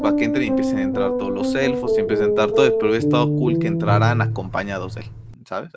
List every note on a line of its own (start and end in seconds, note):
0.00 0.45 D4
0.47 0.93 C4
0.93 1.38 B3
1.38 1.61 C4
1.61 1.84 B3
1.84 2.07 A3
2.08 2.51 G#3
2.51 2.96 A3
2.99 3.44 D3
3.44 3.87 E3
3.87 4.32 A2